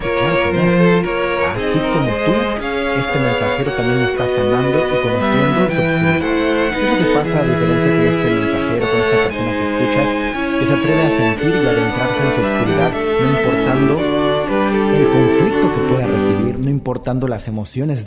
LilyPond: <<
  \new Staff \with { instrumentName = "violin" } { \time 4/4 \tempo 4 = 116 cis''4 c''4 cis''4 dis''4~ | dis''4 f''2 fis''4 | dis''2 e''4 g''4 | fis''2 e''2~ |
e''4 fis''4 gis''2~ | gis''4 a''4 fis''2 | e''8 fis''16 g''16 e''2 d''4 | b'8 a'2~ a'8 g'4 | }
  \new Staff \with { instrumentName = "violin" } { \time 4/4 ais'4. a'8 ais'4 gis'8 ais'8 | c''4 cis''2. | b'1 | c''4 b'8 a'8 gis'2~ |
gis'4 cis''4 c''2 | cis''2 a'4 b'4~ | b'8 g'8 a'4. g'8 fis'4 | g'2 fis'4 d'4 | }
  \new Staff \with { instrumentName = "viola" } { \time 4/4 f'2. dis'4 | gis'2. fis'4~ | fis'2 b4 e'4~ | e'4 dis'4 e'2~ |
e'4 a'4 dis'2 | e'2 d'2~ | d'4. b8 cis'4 d'4~ | d'4 e'4 d'8 c'8 b4 | }
  \new Staff \with { instrumentName = "cello" } { \time 4/4 ais4 f4 ais4 c'4 | gis4 cis'4 b4 ais4 | b2 g8 fis8 e4 | a4 b4 e2 |
cis'4 a4 gis2 | cis'4 a4 d'8 cis'8 b8 a8 | g8 e8 a4 a,4 d4 | g4 c4 d4 g,4 | }
>>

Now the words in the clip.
y claro que no. Así como tú, este mensajero también está sanando y conociendo su obscuridad. ¿Qué es lo que pasa a diferencia con este mensajero, con esta persona que escuchas, que se atreve a sentir y adentrarse en su obscuridad, no importando el conflicto que pueda recibir, no importando las emociones